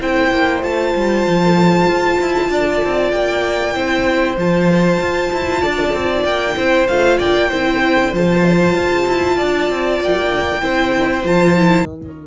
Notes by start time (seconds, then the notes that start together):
0.00 C4 E4 C5 G5
0.31 A#3
0.61 A3 F4 A5
0.95 G3
1.27 F3
1.86 F4
2.21 E4
2.49 D4 D5
2.84 C4
3.10 A#3 G5
3.74 C4 E4 C5
4.36 F3 F4 A5
4.99 F4
5.33 E4
5.61 D4 D5
5.93 C4
6.24 A#3 G5
6.55 C4 E4 C5
6.87 A3 F4 F5
7.17 A#3 D5 G5
7.48 C4 E4 C5
8.12 F3 F4 A5
8.74 F4
9.06 E4
9.36 D4 D5
9.69 C4
10.00 A#3 G5
10.60 C4 E4 C5
11.24 F3 F4 A5
11.56 E4